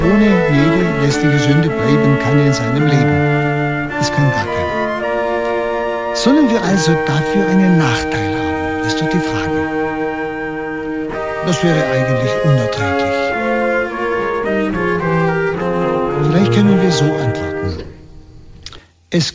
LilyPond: <<
  \new Staff \with { instrumentName = "trumpet" } { \time 4/4 \tempo 4 = 108 e''2 fis''4 e''4~ | e''4 f''2 a''4 | b''8. c'''16 ais''2. | g''1~ |
g''1 | dis''2. f''4~ | f''4 cis''4 dis''8 cis''8 c''8 ais'8 | gis'2 g'2 | }
  \new Staff \with { instrumentName = "horn" } { \time 4/4 cis''8 b'8 a'2.~ | a'2. d''4 | dis''4 d''2. | ais'1~ |
ais'1~ | ais'4 c''2 cis''4 | c''4 ais'4. gis'8 g'4 | f'2 dis'2 | }
  \new Staff \with { instrumentName = "cello" } { \time 4/4 a'4 e'8 cis'8 d'4 cis'4~ | cis'4 d'2 f'4~ | f'1 | dis'1~ |
dis'1 | g'2 gis'2 | f'2 dis'8 f'8 g'4 | c'4 ais2. | }
  \new Staff \with { instrumentName = "double bass" } { \time 4/4 a8 b8 cis'8 a8 d'4 a4~ | a4 d2 d'8 c'8 | ais8 a8 ais2. | dis2. dis'4~ |
dis'4 dis2. | dis'4 c'4 gis4 cis'4 | a4 ais8 gis8 g8 f8 e4 | f8 dis8 d8 ais,8 dis2 | }
>>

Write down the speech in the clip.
ohne jede lästige Sünde bleiben kann in seinem Leben. Das kann gar keiner. Sollen wir also dafür einen Nachteil haben? Das ist doch die Frage. Das wäre eigentlich unerträglich. Vielleicht können wir so antworten. Es